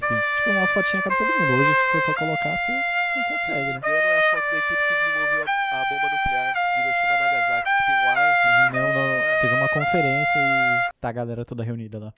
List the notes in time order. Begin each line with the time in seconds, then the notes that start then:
0.01 D5
1.09 C5
2.16 F5
3.82 D#5
4.35 D5
5.46 G5
6.55 F5
7.65 G5
8.15 F5
8.73 D#5
9.79 F5